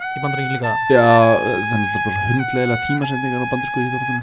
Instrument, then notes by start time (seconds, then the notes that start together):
trumpet
0.00 F#5
0.62 A5
1.20 G#5
2.39 F#5
3.01 G#5